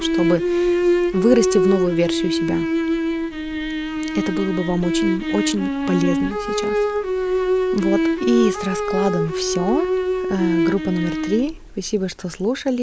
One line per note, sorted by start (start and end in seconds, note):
0.00 0.37 E4
0.38 1.12 F4
1.12 1.86 F#4
1.88 3.31 E4
3.31 4.79 D#4
4.82 5.19 E4
5.20 5.57 D#4
5.57 6.30 C#4
6.30 7.03 G#4
7.03 7.77 F#4
7.80 8.17 E4
8.17 8.53 F#4
8.53 9.27 G#4
9.28 10.38 F#4
10.38 10.75 E4
10.75 11.49 D#4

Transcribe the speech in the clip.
чтобы вырасти в новую версию себя. Это было бы вам очень, очень полезно сейчас. Вот. И с раскладом все. Э, группа номер три. Спасибо, что слушали.